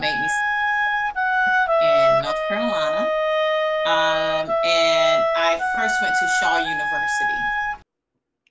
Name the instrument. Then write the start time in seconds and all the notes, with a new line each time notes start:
clarinet
0.00 G#5
1.15 F#5
1.67 E5
2.23 D#5
4.46 E5
5.58 F#5
6.64 G#5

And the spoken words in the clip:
made me in North Carolina. Um, and I first went to Shaw University,